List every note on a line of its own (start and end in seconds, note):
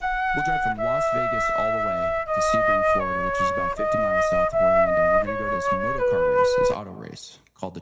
0.00 0.75 F#5
0.77 2.26 E5
2.26 2.99 D#5
2.99 3.74 C#5
3.75 4.50 D#5
4.52 4.86 E5
4.86 5.23 D#5
5.25 5.98 C#5
5.98 6.73 B4